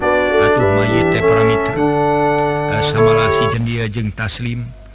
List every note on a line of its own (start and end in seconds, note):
0.00 0.30 B3
0.00 1.17 D4
0.00 0.56 F#4
0.00 0.58 D5
0.30 0.58 A3
0.58 0.87 G3
0.58 0.88 B4
0.58 1.76 E5
0.89 1.19 E3
0.89 1.19 G4
1.19 1.74 A3
1.19 1.76 C#4
1.19 3.24 A4
1.74 2.91 D3
1.74 2.94 D4
1.74 2.94 F#5
2.94 3.54 A3
2.94 3.53 E4
2.94 3.54 C#5
3.24 3.54 G4